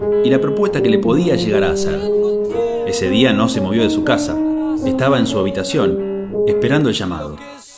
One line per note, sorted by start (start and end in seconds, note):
0.00 0.74 G#3
0.77 1.02 G3
1.04 1.50 F3
1.50 2.00 G3
2.01 2.51 G#3
2.53 3.03 A#3
3.04 3.53 C4
3.53 3.77 C#4
3.77 4.03 D#4
4.04 4.28 D4
4.28 4.79 D#4
4.81 5.28 C4
5.28 5.78 C#4
5.78 6.29 G3
6.32 6.81 G#3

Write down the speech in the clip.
y la propuesta que le podía llegar a hacer. Ese día no se movió de su casa, estaba en su habitación, esperando el llamado.